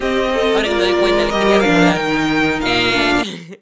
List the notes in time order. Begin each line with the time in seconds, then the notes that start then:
0.00 C4 G4 D#5
0.33 A4
0.64 A#3 F4 A#4 D5
1.00 G#3
1.29 G3 G4 D#5
1.60 D4 F5
1.68 F3
1.94 D#3 D#4 G5
2.60 A#2 F5
2.93 D4